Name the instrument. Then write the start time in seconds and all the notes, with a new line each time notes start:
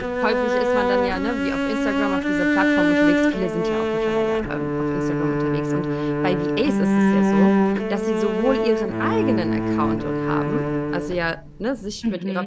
cello
0.00 B3
1.12 C#4
2.22 D4
3.32 A3
4.44 D3
6.64 G3
7.78 A3
8.89 A2
9.98 D3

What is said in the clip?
häufig ist man dann ja, ne, wie auf Instagram, auf dieser Plattform unterwegs. Viele sind ja auch mittlerweile ähm, auf Instagram unterwegs. Und bei VAs ist es ja so, dass sie sowohl ihren eigenen Account dort haben, also ja, ne, sich mhm. mit ihrer mhm.